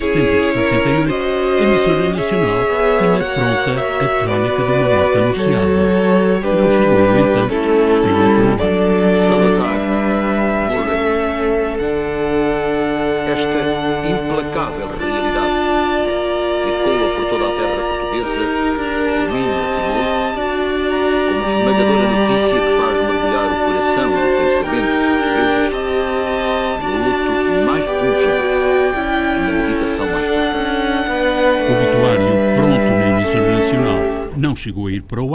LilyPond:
<<
  \new Staff \with { instrumentName = "violin" } { \time 4/4 \tempo 4 = 56 cis''4 dis''4 e''4 fis''8 e''8 | d''4 cis''4 b'4 a'4 | d''4 e''2 fis''4~ | fis''2 a''4 ais''4~ |
ais''4.~ ais''16 a''4.~ a''16 ais''8~ | ais''4 a''2 g''4 | a''2 g''2 | fis''2 e''2 | }
  \new Staff \with { instrumentName = "violin" } { \time 4/4 gis'8 ais'8 c''4 cis''2 | b'4 a'4 g'4 e'4 | a'4 b'4 a'2~ | a'2 d''2~ |
d''4 ais'4 dis''4 d''4~ | d''2~ d''8 c''8 ais'4 | dis''4 d''2~ d''8 a'8~ | a'4 b'2 a'8 g'8 | }
  \new Staff \with { instrumentName = "viola" } { \time 4/4 e'4 fis'4 gis'4 fis'4~ | fis'2 d'4 cis'4 | d'2 cis'4 d'4~ | d'2 f'2~ |
f'4 g'2 fis'4 | g'2 fis'4 g'4~ | g'4 fis'4 g'8 fis'8 e'4 | d'2. cis'4 | }
  \new Staff \with { instrumentName = "cello" } { \time 4/4 cis'2~ cis'8 b8 ais4 | b4 fis4 g4 a8 g8 | fis4 g4 a4 d4~ | d2 d'4 ais4~ |
ais4 dis'8 d'8 c'4 d'4 | g4 d'2 dis'8 d'8 | c'4 d'4 b4 cis'4 | d'8 cis'8 b8 a8 g4 a4 | }
>>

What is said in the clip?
setembro de 68, a emissora nacional tinha pronta a crónica de uma morte anunciada, que não chegou, no entanto, a ir para o ar. Salazar morreu. Esta implacável realidade ecoa por toda a terra portuguesa, do a Timor, como esmagadora notícia que faz mergulhar o coração e o pensamento dos portugueses no luto mais pungente e na meditação mais profunda. O obituário pronto na emissora nacional não chegou a ir para o